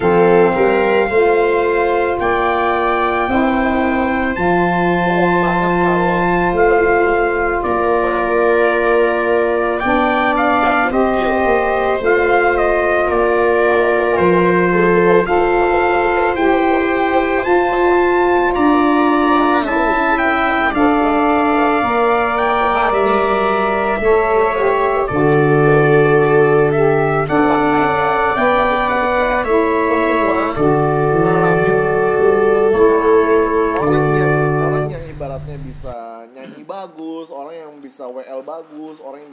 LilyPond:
<<
  \new Staff \with { instrumentName = "trumpet" } { \time 4/4 \tempo 4 = 55 f''2 g''2 | a''2 f''4 d''4~ | d''4 g''8 f''8 dis''4 f''8 dis''8 | d''4 c''4 f''4 g''4 |
a''4 ais''4 a''8 g''8 f''4~ | f''8 g''8 e''2 d''4~ | d''8 e''8 fis''4 g''8 fis''8 e''4 | d''2 cis''4 d''4 | }
  \new Staff \with { instrumentName = "viola" } { \time 4/4 a'8 ais'8 c''4 d''4 c''4~ | c''2. ais'4~ | ais'4 d''4 c''2 | ais'4. a'8 c''2~ |
c''4 d''4 e''4 d''4~ | d''2 cis''4 a'4~ | a'4 d''2 cis''4 | a'1 | }
  \new Staff \with { instrumentName = "saxophone" } { \time 4/4 c'4 f'2 e'4 | f'1~ | f'4 d'4 g'4 f'4~ | f'2 a'4 g'4 |
f'2 e'4 a'4 | ais'2 a'8 g'8 fis'4~ | fis'8 g'8 a'4 b'4 e'4 | fis'2 e'4 fis'4 | }
  \new Staff \with { instrumentName = "tuba" } { \time 4/4 f8 g8 a4 ais4 c'4 | f2 a4 ais4~ | ais4 b4 c'8 ais8 a4 | ais4 f4 f'4 e'4 |
f'4 d'4 cis'4 d'4 | ais4 g4 a4 d4~ | d4 d'8 cis'8 b4 a4 | d8 e8 fis8 g8 a4 d4 | }
>>